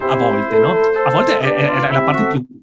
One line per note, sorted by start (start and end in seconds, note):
0.00 0.50 C4
0.00 0.94 E4
0.00 0.46 G4
0.00 1.42 C5
0.50 1.43 A3
0.50 0.96 A4
0.94 1.41 A4
0.94 1.41 C5
1.41 1.90 B3
1.41 1.88 D4
1.41 1.65 G4
1.41 1.88 D5
1.68 1.89 F4
1.88 2.38 C4
1.88 2.12 E4
1.88 2.14 G4
1.88 2.36 E5
2.12 2.36 F#4
2.12 2.38 A4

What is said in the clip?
a volte, no? A volte è, è la parte più,